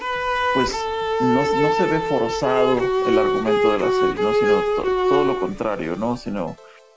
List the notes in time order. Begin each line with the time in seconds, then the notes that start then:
0.00 B4
0.71 A4
2.42 G#4
2.78 F#4
3.45 G#4
3.81 F#4
4.16 G#4
4.83 F#4